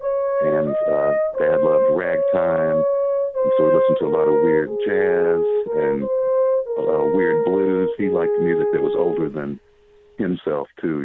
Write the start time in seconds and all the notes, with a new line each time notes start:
0.00 C#5
0.66 D#5
1.34 C5
2.01 C#5
3.34 C5
3.99 A#4
4.67 G#4
5.66 A#4
6.00 C5
6.66 A#4
7.98 G#4